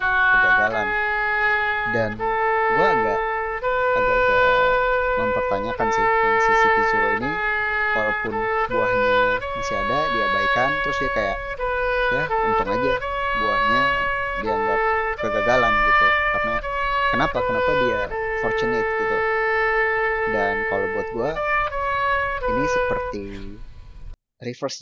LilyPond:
\new Staff \with { instrumentName = "oboe" } { \time 4/4 \tempo 4 = 83 fis'4 gis'2 a'4~ | a'4 b'2. | a'2 gis'4. a'8 | b'4 cis''2. |
b'4 a'8 b'8 cis''2 | a'4 d''2 cis''4 | b'4 a'2.~ | a'4. d''8 cis''4 b'4 | }